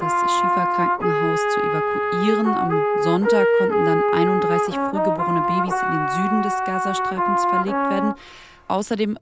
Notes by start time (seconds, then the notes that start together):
0.00 F4
1.01 G#4
2.45 F#4
2.69 G#4
3.24 A#4
3.70 G#4
4.70 C#4
4.93 D#4
5.18 F4
5.69 F#4
7.17 F4
7.67 C#4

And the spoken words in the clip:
das Schifa-Krankenhaus zu evakuieren. Am Sonntag konnten dann 31 frühgeborene Babys in den Süden des Gazastreifens verlegt werden. Außerdem